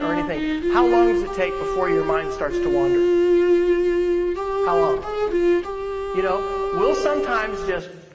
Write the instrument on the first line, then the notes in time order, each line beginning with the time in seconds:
viola
0.00 D4
0.33 D#4
0.61 F4
1.26 G4
2.50 F4
4.35 G4
5.03 G#4
5.31 F4
5.63 G4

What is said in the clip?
or anything, how long does it take before your mind starts to wander? How long? You know, we'll sometimes just